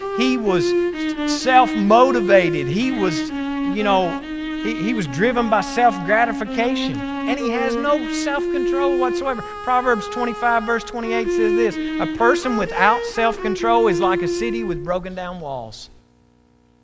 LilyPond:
\new Staff \with { instrumentName = "viola" } { \time 4/4 \tempo 4 = 128 g'4 f'4 dis'8 d'8 dis'4 | f'2 dis'4 cis'4 | c'8 cis'8 dis'4.~ dis'16 cis'4~ cis'16~ | cis'4.~ cis'16 c'4 cis'4 ais16~ |
ais8. dis'4 f'2 gis'16~ | gis'2.~ gis'8 fis'8 | f'4 dis'4 f'8 gis'8 ais'4 | gis'8 fis'8 f'2. | }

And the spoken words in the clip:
He was self motivated. He was, you know, he, he was driven by self gratification. And he has no self control whatsoever. Proverbs 25, verse 28 says this A person without self control is like a city with broken down walls.